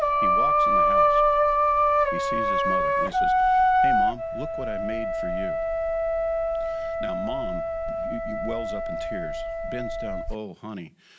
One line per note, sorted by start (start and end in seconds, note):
0.00 2.05 D5
2.05 3.08 C#5
3.11 4.10 F#5
4.10 10.30 E5